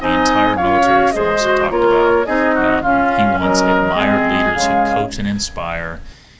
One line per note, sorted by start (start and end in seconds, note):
0.00 0.57 C4
0.00 0.57 D#4
0.00 0.56 D#5
0.00 0.56 G#5
0.56 1.14 C#4
0.56 0.83 F4
0.56 1.13 C#5
0.56 1.11 F5
0.83 1.12 F#4
1.11 1.70 G#3
1.11 1.40 G#4
1.11 1.70 C5
1.11 1.68 D#5
1.40 1.69 F#4
1.69 2.26 A#3
1.69 2.25 F4
1.69 2.26 A#4
1.69 2.25 C#5
2.25 2.83 C4
2.25 2.82 D#4
2.25 2.54 G#4
2.25 2.82 D#5
2.54 2.81 F#4
2.81 3.39 C#4
2.81 3.94 C#4
2.81 3.38 F4
2.81 3.39 F5
3.40 3.94 F#3
3.40 3.96 A#4
3.40 4.53 D#5
3.94 4.51 G#3
3.94 4.51 C4
3.94 5.09 G#4
4.53 5.11 C#3
4.53 5.12 G#3
4.53 5.10 F5